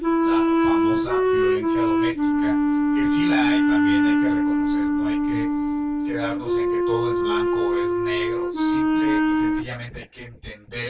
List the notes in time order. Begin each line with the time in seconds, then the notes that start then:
0.00 E4
1.06 F#4
1.59 E4
2.14 D4
6.42 F4
8.54 D#4